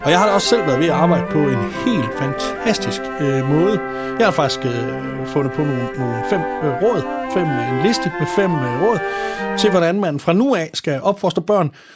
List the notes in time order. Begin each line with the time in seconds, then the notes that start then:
0.00 A3 A4 C5 F5
0.21 B3
0.42 C4 G4 E5
0.86 F3 A4 D5
1.26 G3 G4 B4
1.50 F4
1.70 C3 E4 G4 C5
2.11 B3 D4 D5
2.33 A3 C4
2.55 B3 D4 F5
2.76 G3 B3 E5
2.97 C4
3.83 C3
5.52 C4
5.95 B3 D4 G5
6.60 F5
6.80 C4 E5
7.01 D4 F5
7.22 E4 C5 G5
7.45 D4 F4
7.64 E4 G4
7.87 C4 E4
8.07 F4 A5
8.30 E4
8.52 D4 D5
8.72 C4
8.93 A#3 G4 G5
9.15 A3
9.35 G3 A#4 D#5
9.57 D5